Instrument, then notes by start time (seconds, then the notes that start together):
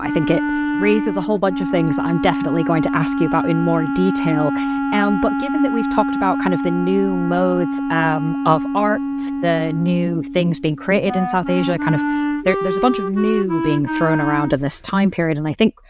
clarinet
0.00 D4
1.43 C#4
11.04 B3
11.41 C#4
11.75 D4
12.43 G4
13.13 F#4
13.45 E4
13.83 D#4